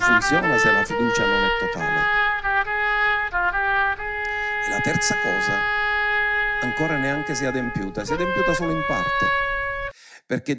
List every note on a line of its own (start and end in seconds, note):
0.00 0.20 F4
0.20 0.42 G4
0.42 0.86 A4
0.89 1.77 A#4
1.78 2.42 G#4
2.42 2.65 G4
2.65 3.31 G#4
3.31 3.52 F4
3.52 3.96 G4
3.97 8.05 G#4
8.07 8.16 A#4
8.16 8.60 C5
8.60 9.91 C#5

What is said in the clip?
funziona se la fiducia non è totale. E la terza cosa, ancora neanche si è adempiuta, si è adempiuta solo in parte. Perché